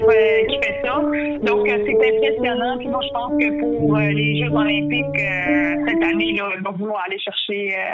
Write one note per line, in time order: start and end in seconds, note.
0.00 0.47 A3
0.47 0.93 C#4
0.93 1.40 D4
1.40 1.88 G#3
1.90 2.37 A3
2.37 2.84 B3
2.84 3.28 C#4
3.28 3.75 D4
3.78 4.49 D3
4.49 4.96 D4
4.96 5.43 C#4
5.45 5.90 D4
5.90 6.37 E4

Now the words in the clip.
fait, qui fait ça. Donc, euh, c'est impressionnant. Puis moi, je pense que pour euh, les Jeux olympiques cette année, là, elle va vouloir aller chercher